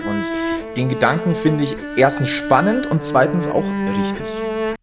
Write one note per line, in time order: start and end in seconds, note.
0.00 0.59 E4
0.59 1.78 A3
1.79 2.95 D4
2.95 3.55 D3
3.55 4.14 G3
4.18 4.76 A3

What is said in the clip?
Und den Gedanken finde ich erstens spannend und zweitens auch richtig.